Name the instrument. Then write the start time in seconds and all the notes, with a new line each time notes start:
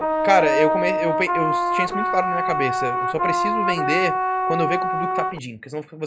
trombone
0.00 D#4
1.26 F4
1.89 F#4
3.18 F4
3.76 F#4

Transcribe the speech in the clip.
Cara, eu, come... eu, pe- eu tinha isso muito claro na minha cabeça. Eu só preciso vender quando eu ver que o público tá pedindo, porque senão vou